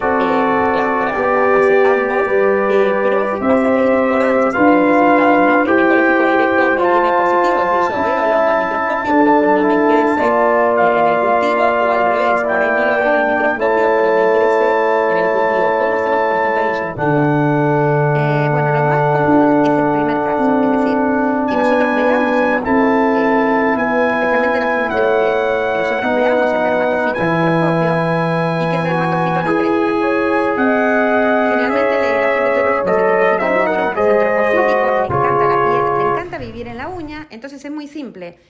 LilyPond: <<
  \new Staff \with { instrumentName = "trumpet" } { \time 4/4 \tempo 4 = 53 d''2. e''4 | f''4 g''4 a''2~ | a''4. f''4. g''4 | a''2. fis''4~ |
fis''2. gis''4 | a''4 gis''4 fis''2 | gis''2. fis''4 | e''4 dis''8 e''16 fis''16 dis''4 cis''4 | }
  \new Staff \with { instrumentName = "horn" } { \time 4/4 a'4 g'4 b'4 c''4 | b'4 c''2 e''4 | a'4 d''2. | cis''2. a'4~ |
a'2. b'4 | a'4 b'4 cis''4 b'4~ | b'2~ b'8 cis''8 dis''4 | cis''4. c''16 ais'16 c''4 gis'4 | }
  \new Staff \with { instrumentName = "trombone" } { \time 4/4 fis'4 g'2. | f'4 g'4 f'4 e'4 | d'8 e'8 f'2 e'8 d'8 | e'2. d'4~ |
d'1 | e'2. dis'4 | e'4. fis'8 gis'2~ | gis'4 a'8 dis'8 gis'8 fis'8 f'4 | }
  \new Staff \with { instrumentName = "tuba" } { \time 4/4 c'4 b4 g4 c'4 | d'4 e'4 f'4 cis'4 | d'4 ais2. | a2. d4~ |
d4 d'4 c'4 b4 | c'4 b4 a4 b4 | e2 e'4 c'4 | cis'4 fis4 gis4 cis4 | }
>>